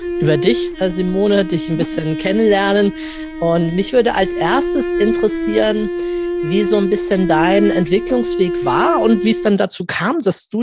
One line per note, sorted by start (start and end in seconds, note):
0.00 0.73 F4
0.73 4.20 D#4
4.20 5.28 F4
5.28 5.65 E4
5.66 7.12 F4
7.15 7.85 E4
7.85 9.49 F4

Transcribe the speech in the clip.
über dich, äh, Simone, dich ein bisschen kennenlernen. Und mich würde als erstes interessieren, wie so ein bisschen dein Entwicklungsweg war und wie es dann dazu kam, dass du